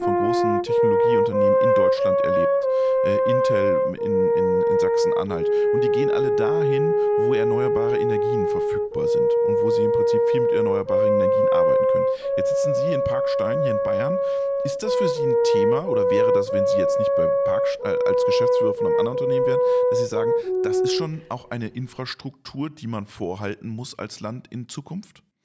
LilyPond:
\new Staff \with { instrumentName = "horn" } { \time 4/4 \tempo 4 = 91 f'4 ais'4 c''4 cis''4 | c''2 ais'2 | gis'1~ | gis'4. ais'2~ ais'8~ |
ais'8 c''2 cis''4.~ | cis''2~ cis''8 b'8 ais'4 | b'4 cis''2 b'4~ | b'8 ais'8 b'4. ais'8 fis'4 | }